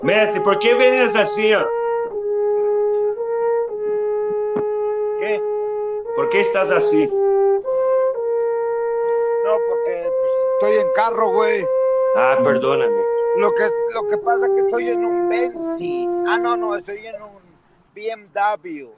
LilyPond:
\new Staff \with { instrumentName = "horn" } { \time 4/4 \tempo 4 = 114 gis'2. ais'4 | gis'2 ais'4 gis'4~ | gis'2.~ gis'8 ais'8~ | ais'8 gis'4 g'4 c''4 ais'8~ |
ais'2. c''4~ | c''4 ais'4 c''2 | ais'2~ ais'8 gis'8 g'4 | f'4. e'8 f'2 | }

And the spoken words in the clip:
Mestre, por que vens assim, ó? ¿Qué? Por que estás assim? No, porque pues, estoy en carro, güey. Ah, perdóname. Lo que, lo que pasa es que estoy en un Benzi. Ah, no, no, estoy en un BMW.